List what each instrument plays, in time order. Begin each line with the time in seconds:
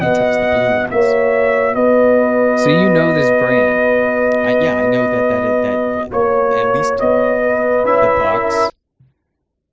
0.00 tuba B3, trombone F#4, horn D#5, trumpet F#5
0.90 tuba A#3, horn C#5, trumpet E5
1.74 tuba B3, horn B4, trumpet D#5
6.11 tuba A#3, trumpet C#5, horn C#5
6.99 tuba B3, trumpet D#5
7.40 horn B4
7.84 tuba C#4, trombone E4, trumpet E5
8.30 horn A#4